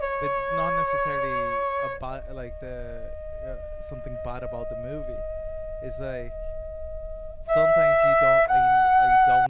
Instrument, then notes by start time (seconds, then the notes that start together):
flute
0.00 C#5
1.98 D#5
7.46 E5
8.47 F#5